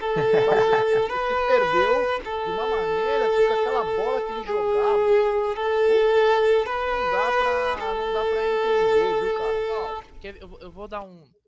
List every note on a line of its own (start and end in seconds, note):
0.00 1.09 A4
1.09 2.20 B4
2.24 4.45 A4
4.45 5.56 G#4
5.56 6.66 A4
6.66 7.77 B4
7.79 10.02 A4